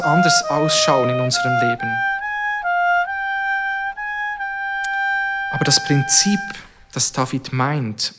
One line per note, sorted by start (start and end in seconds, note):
0.00 0.42 F5
0.42 1.30 D#5
1.32 1.76 F5
1.78 2.19 G5
2.19 2.63 G#5
2.63 3.05 F5
3.05 3.93 G5
3.95 4.37 G#5
4.37 6.56 G5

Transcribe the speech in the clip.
anders ausschauen in unserem Leben. Aber das Prinzip, das David meint